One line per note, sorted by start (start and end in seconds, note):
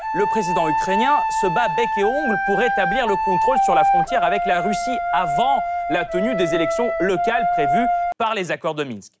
0.00 2.01 A5
2.01 3.02 G5
3.05 3.54 A5
3.54 4.05 G5
4.07 6.08 F5
6.08 7.10 E5
7.14 8.12 F5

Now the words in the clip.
le président ukrainien se bat bec et ongle pour établir le contrôle sur la frontière avec la Russie avant la tenue des élections locales prévues par les accords de Minsk.